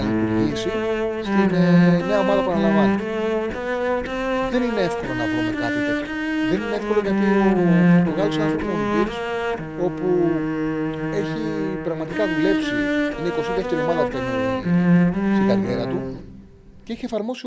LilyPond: \new Staff \with { instrumentName = "cello" } { \time 4/4 \tempo 4 = 119 a,4 a4. g8 f4 | c'4 g4 a4 b4 | c'4 ais4 dis'4 d'4 | dis'4 ais8 gis8 g4 f4 |
dis4 gis4 ais4 dis4~ | dis1 | dis'4 d'4 ais4 b4 | c'4 f4 g4 c4 | }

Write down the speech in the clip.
λειτουργήσει στην ε, νέα ομάδα που αναλαμβάνει. Δεν είναι εύκολο να βρούμε κάτι τέτοιο. Δεν είναι εύκολο γιατί ο Πορτογάλος είναι ένας προπονητής όπου έχει πραγματικά δουλέψει. Είναι η 22η ομάδα που παίρνει στην καριέρα του και έχει εφαρμόσει